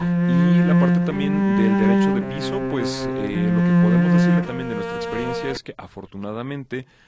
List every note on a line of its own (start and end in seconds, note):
0.00 1.10 F3
1.12 2.20 G3
2.20 3.31 C3
3.33 4.43 F3
4.43 5.55 A#3